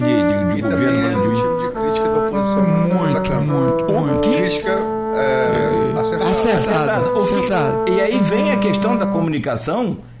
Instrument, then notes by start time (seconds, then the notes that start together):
bassoon
0.00 D4
0.61 C#4
1.13 B3
1.74 A3
2.31 G3
2.88 F#3
3.46 E3
4.04 D3
4.61 A3
6.92 B3
7.51 A3
8.11 G3